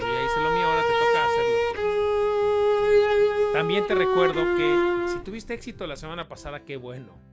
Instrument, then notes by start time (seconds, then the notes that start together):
violin
0.00 A#4
1.76 G#4
3.90 F#4
4.34 F4